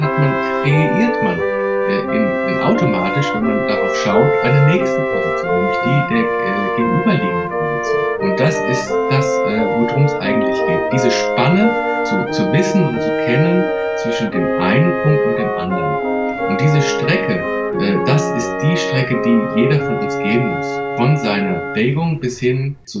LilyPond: <<
  \new Staff \with { instrumentName = "trumpet" } { \time 4/4 \tempo 4 = 88 c''4 d''2 e''4 | f''4 e''4 f''4 e''4 | f''4 d''4 c''4 d''4 | dis''4 f''2 dis''4 |
f''2 g''2~ | g''4 dis''2 f''4~ | f''4 dis''4 cis''8 dis''4.~ | dis''4 f''2. | }
  \new Staff \with { instrumentName = "horn" } { \time 4/4 g'4. a'8 b'4 c''4~ | c''8 b'8 c''2.~ | c''4 ais'4. a'8 ais'4~ | ais'4 c''4 ais'8 a'8 g'4 |
c''4 ais'2 dis''4~ | dis''4 c''2 gis'4 | ais'4. gis'4. ais'4 | gis'1 | }
  \new Staff \with { instrumentName = "trombone" } { \time 4/4 e'4 d'4 g'2 | f'4 g'4 a'4 g'4 | f'1 | dis'8 d'8 c'4 d'4 dis'4~ |
dis'4 d'4 dis'4 ais'4~ | ais'4 gis'4. fis'8 f'8 dis'8 | cis'4. c'8 cis'2 | c'4 cis'2. | }
  \new Staff \with { instrumentName = "tuba" } { \time 4/4 c'4 b4 g4 c'4 | d'4 c'8 ais8 a8 ais8 c'8 ais8 | a8 f8 ais4 f4 ais8 a8 | g4 a4 ais4 c'8 ais8 |
gis4 ais4 dis4 dis'4 | cis'4 c'4 gis4 cis'8 c'8 | ais8 gis8 fis8 gis8 f4 fis4 | gis4 cis2. | }
>>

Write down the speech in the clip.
hat man, kreiert man äh, in, in automatisch, wenn man darauf schaut, eine nächste Position, nämlich die der äh, gegenüberliegenden Position. Und das ist das, äh, worum es eigentlich geht. Diese Spanne zu, zu wissen und zu kennen zwischen dem einen Punkt und dem anderen. Und diese Strecke, äh, das ist die Strecke, die jeder von uns gehen muss. Von seiner Prägung bis hin zu